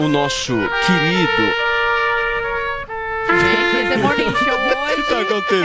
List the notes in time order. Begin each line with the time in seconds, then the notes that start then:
0.00 C5
0.47 B4
0.70 G4
1.13 A4
1.57 D5
2.42 C#5
2.88 A4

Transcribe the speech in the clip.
o nosso querido. Gente, esse morning show O que tá hoje acontecendo?